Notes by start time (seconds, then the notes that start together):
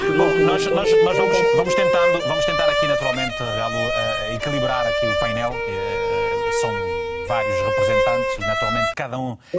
0.00 G4
0.83 A4
1.09 A#4
1.65 C5
2.19 D5
3.01 D#5
3.15 F5
3.29 D#5
4.40 D5
5.51 A#4
7.27 C5
8.40 E5